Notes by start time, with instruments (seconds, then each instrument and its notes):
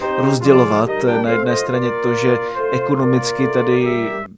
0.00 tuba C4, trombone D#4, horn G4, trumpet C5
0.40 tuba F3, trombone F4, horn G#4, trumpet D5
0.83 tuba G3, trombone D#4, horn A#4, trumpet D#5
1.05 trombone D4, trumpet G5
1.24 tuba A3, trombone C4, horn C5, trumpet F5
1.48 trombone F4, trumpet D#5
1.69 tuba A#3, horn A#4, trumpet D5
2.54 tuba A3, trumpet C5, horn C5
2.96 tuba A#3, horn A#4, trumpet D5
3.37 tuba A3
3.80 tuba G3, trombone G4, trumpet E5